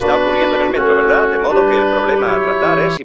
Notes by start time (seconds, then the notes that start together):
0.00 B3 D4 F#4 B4
0.74 A3 C#4 F#4
1.48 G3 D4 G4 B4
2.24 F#3 E4 C#5
2.61 E3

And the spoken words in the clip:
está ocurriendo en el metro, ¿verdad? De modo que el problema a tratar es si